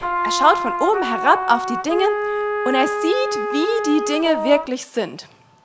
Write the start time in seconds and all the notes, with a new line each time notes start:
0.01 F4
0.92 F#4
1.90 G#4
4.23 D#4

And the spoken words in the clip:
Er schaut von oben herab auf die Dinge und er sieht, wie die Dinge wirklich sind.